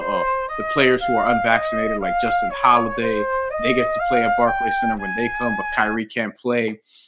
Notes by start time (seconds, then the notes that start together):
0.00 C5
0.48 D#5
0.99 F5
1.49 D#5
2.00 F5
2.50 C#5
3.00 C5
3.50 D#5
3.99 F5
4.46 G5
4.98 G#5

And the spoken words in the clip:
uh, the players who are unvaccinated, like Justin Holiday, they get to play at Barclays Center when they come, but Kyrie can't play.